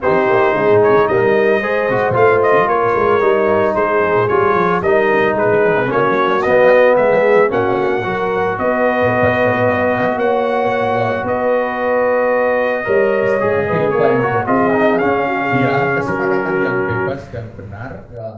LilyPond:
<<
  \new Staff \with { instrumentName = "trumpet" } { \time 4/4 \tempo 4 = 112 c''4. cis''8 dis''2 | f''8 dis''8 cis''2 c''4 | cis''4 dis''4 b'4 cis''4 | dis''4 e''4 fis''2 |
dis''2. fis''4~ | fis''4 dis''2.~ | dis''2 cis''4 dis''4 | f''2 ais'2 | }
  \new Staff \with { instrumentName = "horn" } { \time 4/4 g'4 gis'4 ais'4 c''4~ | c''4 ais'2 gis'4~ | gis'4 ais'4 gis'4 fis'4~ | fis'4 gis'4 fis'4 ais'4 |
b'2. cis''4~ | cis''4 b'2. | cis''4. b'8 ais'4 gis'4~ | gis'8 fis'16 gis'4~ gis'16 fis'2 | }
  \new Staff \with { instrumentName = "trombone" } { \time 4/4 dis'2. gis'8 fis'8 | f'2 dis'2 | f'4 dis'2 cis'4 | b2 cis'4 fis'4~ |
fis'1~ | fis'1 | ais'4 gis'4. fis'8 f'8 dis'8 | cis'1 | }
  \new Staff \with { instrumentName = "tuba" } { \time 4/4 c'8 ais8 gis4 g4 gis4 | a4 ais8 gis8 g4 gis4 | g8 f8 g4 gis4 ais4 | b4 gis4 ais4 fis4 |
b2. ais4~ | ais4 b2. | g4 gis4 ais4 c'4 | cis'4 cis4 fis2 | }
>>